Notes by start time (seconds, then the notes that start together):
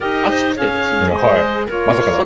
0.00 D#4 G4 A#4 D#5
0.28 C5
0.56 C#4 G#4 C#5 F5
1.10 G#3 C5 D#5
1.67 A#3 F4 A#4 C#5